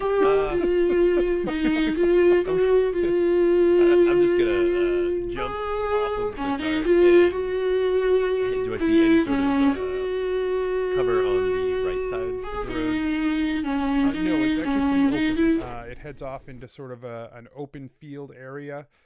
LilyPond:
\new Staff \with { instrumentName = "viola" } { \time 4/4 \tempo 4 = 123 g'4 f'2 dis'4 | f'4 fis'4 f'2~ | f'2. gis'4~ | gis'4 cis'8 dis'8 f'4 fis'4~ |
fis'2 e'4 cis'4 | fis'1~ | fis'4. gis'8 dis'2 | cis'4 dis'4 cis'4 dis'8 e'8 | }